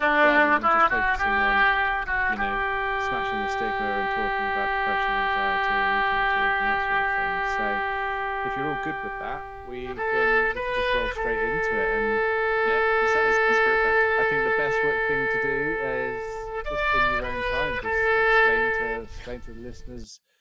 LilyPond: \new Staff \with { instrumentName = "oboe" } { \time 4/4 \tempo 4 = 101 d'4 e'8 fis'8 g'4. fis'8 | g'1~ | g'1~ | g'1~ |
g'8. a'4 b'4 a'4~ a'16~ | a'1~ | a'1 | d''4 b'4 a'2 | }